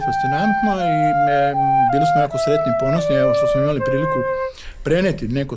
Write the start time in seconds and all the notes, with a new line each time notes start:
0.00 G5
0.76 F5
1.52 G5
1.89 F5
2.30 E5
2.97 D5
3.78 C5